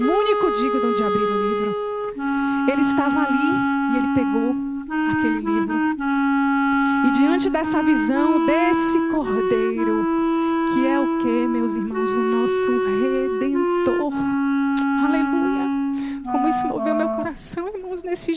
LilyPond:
\new Staff \with { instrumentName = "clarinet" } { \time 4/4 \tempo 4 = 111 gis'1 | cis'1~ | cis'4 dis'4 e'8 dis'8 cis'4~ | cis'2 dis'4 e'4~ |
e'4 fis'4 e'2~ | e'2 fis'2~ | fis'4 f'4 cis'2~ | cis'2 b4 a4 | }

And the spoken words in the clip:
único digno de abrir o livro. Ele estava ali e ele pegou aquele livro. E diante dessa visão desse cordeiro, que é o que, meus irmãos? O nosso redentor. Aleluia! Como isso moveu meu coração, irmãos, nesses